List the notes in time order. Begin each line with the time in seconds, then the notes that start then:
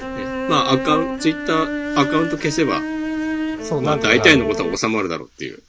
0.00 C4
1.18 D4
2.40 D#4
3.58 A3